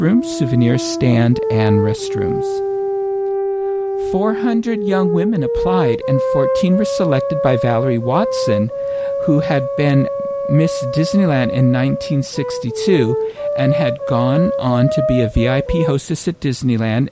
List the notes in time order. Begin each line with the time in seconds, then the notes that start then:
0.00 E4
1.31 A4
1.97 G4
4.64 G#4
5.34 A#4
6.00 C5
6.65 C#5
8.00 C5
8.67 C#5
12.33 B4
12.67 A4
13.36 D5
13.98 C#5
14.63 D#5
15.33 C#5
15.65 B4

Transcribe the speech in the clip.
room, souvenir stand, and restrooms. 400 young women applied, and 14 were selected by Valerie Watson, who had been Miss Disneyland in 1962 and had gone on to be a VIP hostess at Disneyland